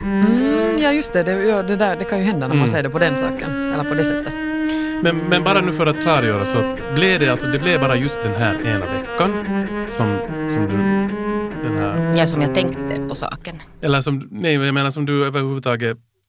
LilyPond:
\new Staff \with { instrumentName = "cello" } { \time 4/4 \tempo 4 = 146 g4 a4 ais2~ | ais2.~ ais16 c'8.~ | c'16 cis'4 d'4 dis'4.~ dis'16~ | dis'16 dis2~ dis16 dis'8 d'8 c'8~ |
c'8 ais4 dis'8 d'8 c'4 ais8~ | ais8 dis'8 d'8 c'8 ais8 gis8 g8 gis8 | ais4 dis4 g4 gis4 | dis4 e4 c4 cis4 | }